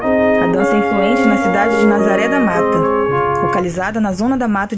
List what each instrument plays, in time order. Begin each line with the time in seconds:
0.00 tuba C4, trombone D#4, horn G#4, trumpet D#5
0.58 tuba C#4, trombone C#4, trumpet F5
1.14 tuba C4
1.41 tuba A#3, horn A#4
1.71 tuba G#3
1.97 tuba F#3, trumpet D#5
2.51 tuba G#3, trombone C4, horn G#4
2.81 trumpet C#5
3.07 tuba C#3, trombone F4